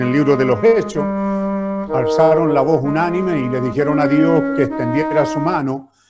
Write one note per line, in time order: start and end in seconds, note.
0.00 0.91 G#3
0.95 1.87 G3
1.87 2.81 D#3
2.83 3.75 G#3
3.75 4.69 C#4
4.69 5.60 D#4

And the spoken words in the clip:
el libro de los Hechos, alzaron la voz unánime y le dijeron a Dios que extendiera su mano,